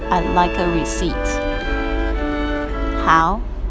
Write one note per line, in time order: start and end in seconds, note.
0.00 1.08 A3
0.00 1.07 E4
0.00 1.07 C#5
0.00 1.07 A5
1.07 1.61 B3
1.07 1.61 D4
1.07 1.61 D5
1.07 2.14 G5
1.61 2.15 C#4
1.61 2.15 E4
1.61 3.21 A4
2.14 2.69 D4
2.14 2.68 F#5
2.69 3.21 C#4
2.69 3.21 E4
2.69 3.21 E5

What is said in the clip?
I'd like a receipt. 好，